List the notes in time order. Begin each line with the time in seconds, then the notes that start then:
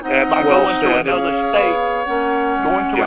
0.00 C4 D#4 D#5 F#5
1.02 C#4 G#4 C#5 F5
1.54 B3
2.04 A#3 C#4 F#5
2.57 G#3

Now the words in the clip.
earn by well going to and- another state, going to Yeah.